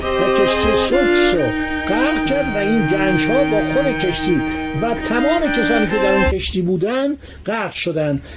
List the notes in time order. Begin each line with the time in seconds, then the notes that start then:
0.00 C4 G4 C5 D#5
0.46 G#4
0.90 D4 F4 A#4 F5
1.36 D#4 G5
2.25 D#3
5.00 D#4
5.18 F5
5.42 D4 G5
5.88 C4 C5 A5